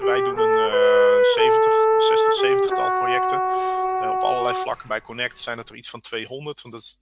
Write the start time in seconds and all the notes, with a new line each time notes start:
0.00 G4
0.36 A4
0.71 B4
1.36 A4
2.37 G4
2.70 F#4